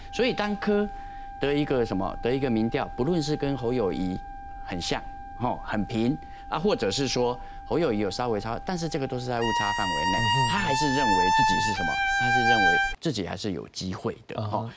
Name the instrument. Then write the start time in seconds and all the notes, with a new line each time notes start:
violin
0.00 G5
9.41 A#5
10.57 A5
11.76 G5